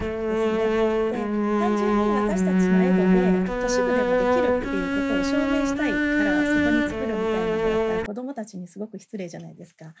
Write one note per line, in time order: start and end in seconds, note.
0.00 1.13 A3
1.15 2.30 G#3
2.31 3.46 F#3
3.46 4.62 B3
4.64 5.76 C#4
5.76 6.90 D4
6.90 8.05 A3